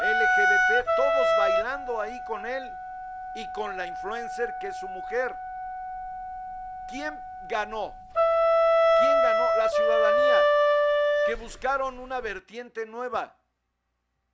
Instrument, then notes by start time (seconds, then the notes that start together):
clarinet
0.00 F#5
0.86 E5
1.63 F#5
8.14 E5
9.71 D5